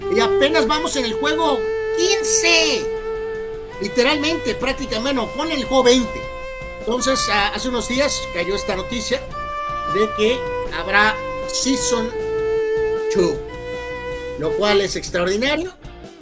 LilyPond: \new Staff \with { instrumentName = "viola" } { \time 4/4 \tempo 4 = 129 g'4 a'8 b'8 a'2~ | a'1 | b'2 c''2~ | c''2. d''4 |
c''1 | d''2 b'4 c''4~ | c''4 b'4 a'2~ | a'4 b'2 a'8 g'8 | }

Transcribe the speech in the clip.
Y apenas vamos en el juego 15. Literalmente, prácticamente, no, pone el juego 20. Entonces, hace unos días cayó esta noticia de que habrá Season 2, lo cual es extraordinario.